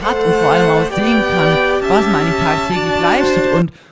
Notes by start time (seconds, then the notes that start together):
0.00 A3 A4 C5 F#5
0.87 B3 G4 D5 G5
1.80 C#4 E5 A5
2.70 D4 F#4 D5
3.18 C5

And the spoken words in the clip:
hat und vor allem auch sehen kann, was man eigentlich tagtäglich leistet und